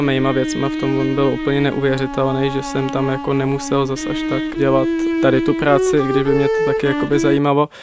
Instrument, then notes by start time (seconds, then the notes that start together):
viola
0.00 D#4
1.68 C#4
3.95 D#4
4.54 E4
5.67 F#4
5.98 G4
6.25 A4
6.82 D4
7.11 E4